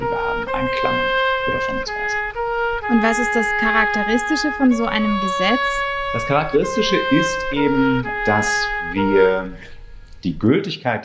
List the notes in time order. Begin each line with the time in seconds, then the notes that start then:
0.00 A#4
0.46 C5
1.86 G#4
2.35 A#4
2.81 G#4
4.69 C#5
6.62 C5
7.55 A#4
8.03 G#4
8.96 A#4